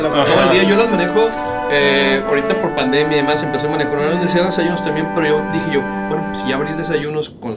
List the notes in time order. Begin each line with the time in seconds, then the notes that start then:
0.00 B3 F#4 B4 D5
0.46 C#4 E4 A4 E5
0.87 D4 F#5
1.34 B3 B4
1.79 G3 E5
2.21 A3 C#4 A4
2.65 D3 D4 F#5
3.97 F#3 A5
4.40 G3 B4 G5